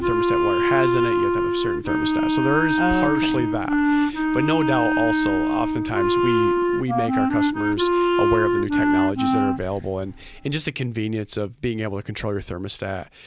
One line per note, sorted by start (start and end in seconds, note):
0.00 1.82 F4
1.83 3.65 D#4
3.65 4.11 D4
4.12 5.92 D#4
5.92 6.82 F4
6.86 7.07 A#3
7.07 7.29 C4
7.29 7.51 D4
7.52 7.74 D#4
7.75 8.66 F4
8.66 9.12 D4
9.12 9.58 C4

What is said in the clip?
thermostat wire has in it, you have to have a certain thermostat. So there is Oh, okay. partially that, but no doubt also oftentimes we we make our customers aware of the new technologies that are available and and just the convenience of being able to control your thermostat